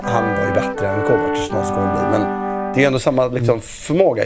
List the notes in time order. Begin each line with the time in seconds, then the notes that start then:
0.00 G3 B3 G4 B4
0.39 C4
0.73 D3 D4 F#4 A4
1.47 G3 B3 D4 G4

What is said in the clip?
Han var ju bättre än Kovacic någonsin kommer bli. Men det är ändå samma liksom, mm. förmåga.